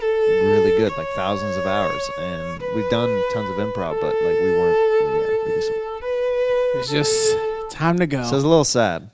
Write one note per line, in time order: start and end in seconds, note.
0.00 0.86 A4
0.88 2.59 C#5
2.60 3.88 B4
3.88 6.01 A4
6.01 6.86 B4
6.86 7.72 A4